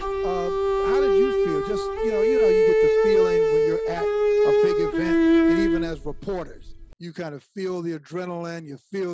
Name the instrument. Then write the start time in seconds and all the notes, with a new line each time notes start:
viola
0.00 G4
1.96 A4
3.96 G#4
4.92 E4